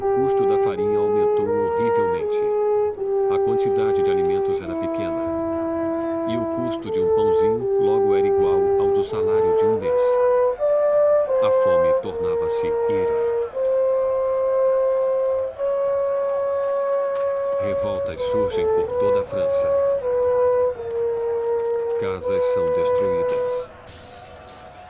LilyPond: \new Staff \with { instrumentName = "horn" } { \time 4/4 \tempo 4 = 81 g'4 gis'4 ais'4 gis'4 | g'2~ g'16 e'4.~ e'16~ | e'4~ e'16 a'4 g'4.~ g'16~ | g'16 a'4 b'4 d''4 c''8.~ |
c''16 ais'2 c''4.~ c''16~ | c''4 cis''2.~ | cis''8 b'8 a'8 b'8 cis''4 b'4 | ais'2 b'2 | }